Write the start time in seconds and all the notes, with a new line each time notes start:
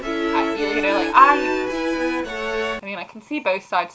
0.00 C#4 E4 A4 E5
0.56 D4 F#5
0.86 E4 G#5
1.11 D#4 F#4 B4 A5
1.66 E4 G#5
1.96 B3
2.24 A3 A4 C#5 F#5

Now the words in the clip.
uh, you know, like I. I mean, I can see both sides.